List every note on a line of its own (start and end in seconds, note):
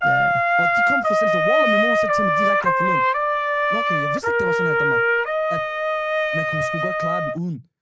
0.00 1.03 F5
1.03 2.09 D#5
2.09 2.61 D5
2.64 3.13 C5
3.13 4.19 D5
4.22 5.24 A#4
5.24 7.35 D#5